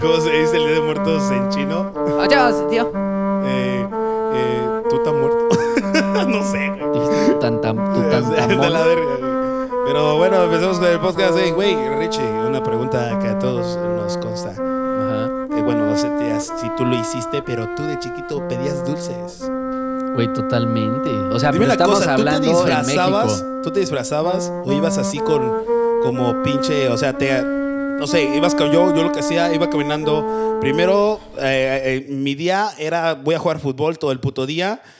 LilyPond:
\new Staff \with { instrumentName = "bassoon" } { \time 4/4 \tempo 4 = 62 ais4 g4 d4 g4 | a4 ais4 g4 d4 | g8 a8 b8 c'8 b8 a8 gis8 e8 | a4. g8 f4 c'4 |
d'4 e'4 f'4 f4 | c'1~ | c'4 f8 g8 a8 ais8 c'4 | cis'4 d'2 a4 | }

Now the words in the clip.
¿Cómo se dice el Día de Muertos en chino? Adiós, tío. Eh, eh, ¿Tú estás muerto? no sé, güey. Dijiste tu tantam, tu O sea, De la verga, güey. Pero bueno, empezamos con el podcast. Hey, güey, Richie, una pregunta que a todos nos consta. Ajá. Eh, bueno, no sé si tú lo hiciste, pero tú de chiquito pedías dulces. Güey, totalmente. O sea, Dime pero estamos cosa, ¿tú te hablando en disfrazabas? México. ¿Tú te disfrazabas o ibas así con como pinche, o sea, te no sé, ibas con yo, yo lo que hacía, iba caminando. Primero, eh, eh, mi día era voy a jugar fútbol todo el puto día